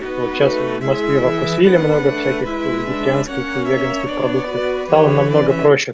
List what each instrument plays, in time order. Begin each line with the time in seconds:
0.00 cello B3, viola D#4, violin F#4 B4
0.43 cello A3
0.81 cello G#3, viola E4, violin G#4 E5
1.23 cello E3
1.62 cello B3, viola D4, violin B4 F#5
2.04 cello A3
2.44 cello G#3, viola E4, violin E5
2.86 viola D4
3.26 cello A#3, viola C#4, violin C#5 F#5
3.65 violin E5
4.05 cello B3, viola D4, violin D5
4.46 viola F#4, violin B4
4.87 cello E3, viola G4, violin C#5
5.29 viola C#4, violin D5
5.49 violin E5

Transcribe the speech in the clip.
Вот сейчас в Москве во вкусвиле много всяких вегетарианских и веганских продуктов. Стало намного проще.